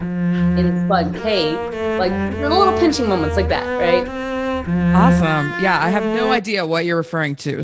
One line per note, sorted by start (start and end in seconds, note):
0.00 1.13 F3
1.18 1.72 A#3
1.72 2.02 A3
2.06 2.32 G3
2.32 2.90 A3
2.90 3.48 A#3
3.52 4.06 B3
4.06 4.64 C4
4.65 5.23 F3
5.23 5.81 F4
5.81 6.38 A3